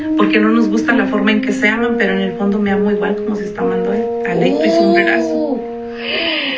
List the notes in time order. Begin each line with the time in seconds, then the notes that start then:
0.00 D#4
0.88 C4
1.77 A#3
2.67 G#3
3.57 A#3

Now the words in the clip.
porque no nos gusta la forma en que se aman, pero en el fondo me amo igual como se está amando él. Alecto y sombrerazo.